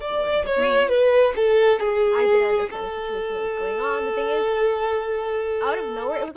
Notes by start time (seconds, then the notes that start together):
0.00 D5
0.46 C#5
0.88 B4
1.36 A4
1.80 G#4
2.70 A4